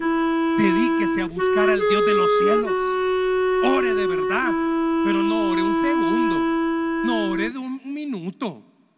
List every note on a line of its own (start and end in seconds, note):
0.00 1.30 E4
1.36 1.77 F#4
1.77 2.64 G#4
2.64 4.40 F#4
4.41 7.50 E4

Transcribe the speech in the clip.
Dedíquese a buscar al Dios de los cielos. Ore de verdad, pero no ore un segundo. No ore de un minuto.